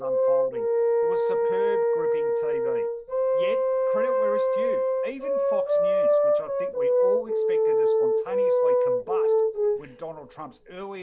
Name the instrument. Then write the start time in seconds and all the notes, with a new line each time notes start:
horn
0.00 C5
0.52 A#4
3.08 C5
5.19 C#5
5.66 D5
6.45 C#5
6.73 B4
7.26 A4
8.26 B4
9.06 A4
9.54 G#4